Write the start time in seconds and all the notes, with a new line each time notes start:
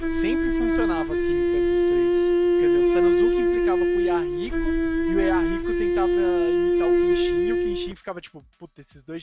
0.00 E4
1.10 F4
4.50 E4
5.63 F4